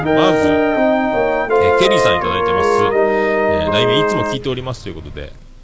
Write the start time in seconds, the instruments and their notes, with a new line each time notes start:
0.00 tuba D#4, trombone A#4, horn D#5, trumpet G5
0.40 tuba D4
0.75 tuba C4, trombone D#4
1.10 tuba A#3, horn C#5
1.46 tuba A3, trombone F4, horn C5, trumpet F5
1.84 trumpet D#5
2.19 tuba A#3, horn A#4, trumpet C#5
2.57 tuba G#3
2.90 tuba G3, trombone D#4, trumpet D#5
3.66 tuba G#3, horn G#4, trumpet C5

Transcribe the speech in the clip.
まず、えーケリーさんいただいてます。えー題名いつも聞いておりますということで、